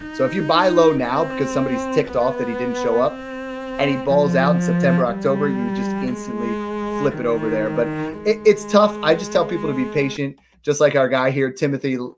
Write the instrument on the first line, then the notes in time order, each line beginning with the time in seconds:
cello
0.00 D#4
1.03 C4
2.07 B3
3.06 C4
4.08 F3
5.06 G3
6.09 G#3
7.13 D#3
8.13 G#3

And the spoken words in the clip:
So if you buy low now because somebody's ticked off that he didn't show up and he balls out in September, October, you just instantly flip it over there. But it, it's tough. I just tell people to be patient, just like our guy here, Timothy